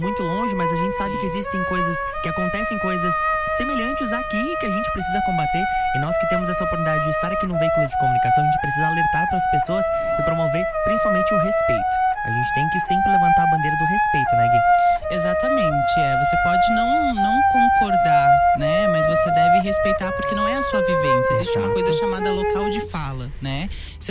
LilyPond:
\new Staff \with { instrumentName = "flute" } { \time 4/4 \tempo 4 = 84 b'2 cis''4 dis''4~ | dis''2. fis''4~ | fis''8 e''8 dis''4. e''8 fis''4 | gis''4 fis''8 e''4. dis''4 |
e''8 fis''8 gis''4 g''4 gis''4 | f''4 dis''4 f''2 | g''4 f''4 dis''4 f''8 dis''8 | cis''4 c''4 ais'4 gis'4 | }